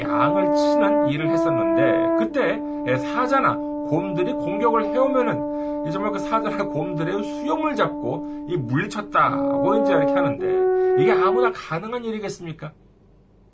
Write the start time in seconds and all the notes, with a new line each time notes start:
0.00 D4
1.15 E4
2.29 D4
9.24 C#4
10.38 F#4